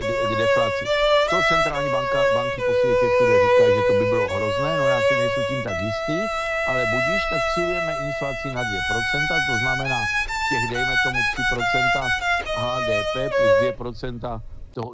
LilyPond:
\new Staff \with { instrumentName = "violin" } { \time 4/4 \tempo 4 = 140 cis''2 d''4 e''4 | cis''2 b'2~ | b'2 cis''2~ | cis''4~ cis''16 e''2~ e''8.~ |
e''1 | fis''2. gis''4 | a''4 fis''4 gis''8 fis''8 f''4 | fis''8 f''8 dis''2 cis''4 | }